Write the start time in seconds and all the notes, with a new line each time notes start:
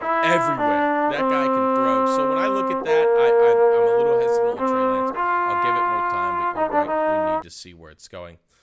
0.01 E4
0.58 D4
1.16 C4
2.85 A#3
4.57 C4
5.14 F4
6.55 D#4
6.71 D4
6.86 D#4